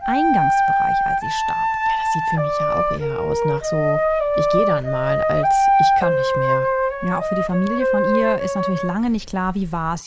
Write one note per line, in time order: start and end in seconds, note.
0.00 1.20 G5
1.20 2.37 A5
2.37 2.97 D5
2.99 3.59 A#4
3.61 4.20 D#5
4.20 4.80 D5
4.83 5.42 D#5
5.42 6.01 G5
6.01 6.89 C5
6.89 7.19 C#5
7.19 7.49 D#5
7.51 7.79 C#5
7.79 8.38 C5
8.38 8.98 C#5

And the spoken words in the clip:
Eingangsbereich, als sie starb. Ja, das sieht für mich ja auch eher aus nach so, ich gehe dann mal, als ich kann nicht mehr. Ja, auch für die Familie von ihr ist natürlich lange nicht klar, wie war es